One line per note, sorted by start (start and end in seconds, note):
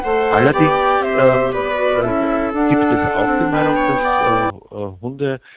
0.00 0.52 A3
0.00 0.52 A4
0.00 0.53 C5
0.00 0.50 F#5
0.52 0.99 B3
0.52 1.74 G4
0.52 1.03 D5
0.52 1.02 G5
0.99 1.49 C4
0.99 1.52 C5
0.99 1.52 E5
1.52 2.03 B3
1.52 2.02 B4
1.52 2.01 D5
1.74 1.99 F#4
2.01 2.52 C#4
2.01 2.53 E4
2.01 3.52 A4
2.01 2.51 E5
2.52 3.26 D4
2.52 4.00 D4
2.52 3.52 F#5
3.26 3.51 C4
3.51 4.50 B3
3.51 3.75 B4
3.51 4.50 G5
3.75 4.00 C#5
4.00 4.25 B3
4.00 4.50 D5
4.27 4.50 E4